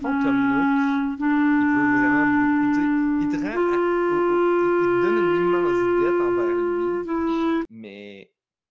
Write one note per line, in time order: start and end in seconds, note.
0.00 1.17 C#4
1.17 3.52 D4
3.52 7.04 F4
7.04 7.63 E4